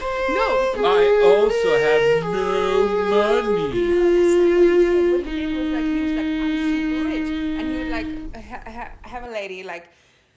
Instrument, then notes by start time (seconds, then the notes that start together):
viola
0.00 C5
0.75 G#4
1.49 A#4
2.22 G#4
3.72 F4
5.25 D#4